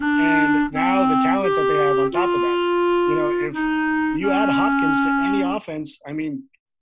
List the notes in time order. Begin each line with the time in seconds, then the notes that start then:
0.00 D4
0.72 C4
1.41 G4
2.11 F4
3.51 D#4
4.19 C#4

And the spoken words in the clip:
and now the talent that they have on top of that. You know, if you add Hopkins to any offense, I mean,